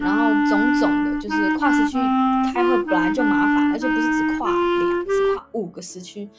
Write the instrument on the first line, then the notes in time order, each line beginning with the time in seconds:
clarinet
0.00 D4
1.27 D#4
1.58 D4
1.90 C4
2.53 F4
2.84 D#4
3.15 D4
3.78 D#4
4.42 F4
5.05 G4